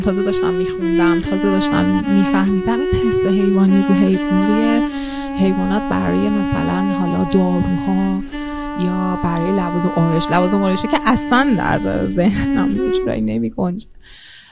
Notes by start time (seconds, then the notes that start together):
0.01 F#4
0.81 E4
1.25 D4
2.03 C#4
2.45 F#4
3.68 C#4
4.13 D4
4.90 C#4
8.32 D4
12.33 C#4
12.75 F#4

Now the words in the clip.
تازه داشتم میخوندم تازه داشتم میفهمیدم. این تست حیوانی رو روی حیوانات برای مثلا حالا داروها یا برای لوازم آرش لوازم آرشه که اصلا در ذهنم یه جورایی نمی